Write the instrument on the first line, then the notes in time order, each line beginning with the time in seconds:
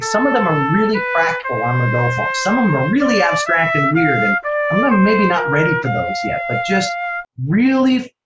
trumpet
0.00 A4
0.93 B4
1.43 C5
2.99 D5
3.46 E5
3.94 F5
4.43 D5
4.90 C5
5.36 A#4
5.84 F5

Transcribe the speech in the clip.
Some of them are really practical, I'm gonna go for them. Some of them are really abstract and weird, and I'm not, maybe not ready for those yet, but just really